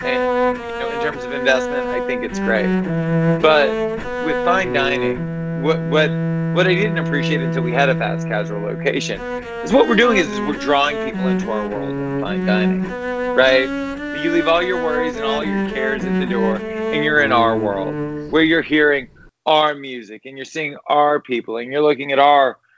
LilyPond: \new Staff \with { instrumentName = "cello" } { \time 4/4 \tempo 4 = 105 b4 ais4 b2 | g8 fis8 e4 a4 b4 | b,4 e2.~ | e1 |
b8 ais8 dis'8 c'8 gis8 cis'8 a8 fis8 | gis8 cis4 fis4 b4 cis'8~ | cis'8 d'4 b4 a8 g8 a8 | fis8 g8 a4 a,4 d4 | }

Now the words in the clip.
And you know, in terms of investment, I think it's great. But with fine dining, what what what I didn't appreciate until we had a fast casual location is what we're doing is, is we're drawing people into our world and fine dining, right? You leave all your worries and all your cares at the door, and you're in our world where you're hearing our music and you're seeing our people and you're looking at our